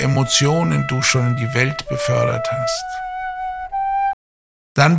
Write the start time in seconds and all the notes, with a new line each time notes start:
0.00 E5
1.86 D5
2.30 E5
2.76 F#5
3.71 G5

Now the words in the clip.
Emotionen du schon in die Welt befördert hast, dann